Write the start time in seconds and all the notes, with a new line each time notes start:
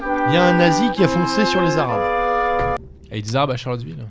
0.00 B3 D4 G4 G5
0.93 C4 E4 C5 G#5
1.40 F4
1.86 B3 G#4 D5 F5